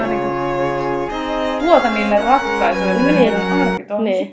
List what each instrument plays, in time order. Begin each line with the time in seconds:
0.00 cello C#3, saxophone F4, flute G#4, violin C#5
1.09 cello C4, saxophone D#4, violin D#5
1.59 saxophone C#4, violin F5
1.66 cello C#4
1.89 cello C4
2.16 cello A#3, flute A#4, violin F#5
2.44 cello G#3
2.71 cello F#3, flute B4, violin G#5
3.01 cello F3
3.26 cello F#3, flute A#4, violin F#5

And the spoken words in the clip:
niin. niinku, tuota niille ratkaisuja, miten Niin. heidän arki toimisi Niin.